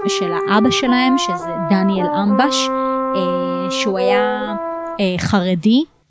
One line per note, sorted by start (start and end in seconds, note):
0.00 0.83 G4
0.86 1.39 F4
1.39 1.95 E4
1.97 2.25 D4
2.28 3.94 C4
3.94 4.45 B3
4.45 5.01 E4